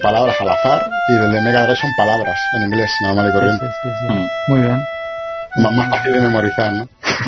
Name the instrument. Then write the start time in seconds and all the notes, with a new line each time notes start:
clarinet
0.00 C5
0.24 D5
0.44 E5
0.89 F5
1.34 G5
1.78 A5
2.23 G5
2.70 A5
3.15 F5
3.57 E5
5.50 F#5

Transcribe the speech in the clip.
palabras al azar y el de Mega Drive son palabras en inglés, normal y corriente. Mm. Muy bien. más fácil de memorizar, ¿no?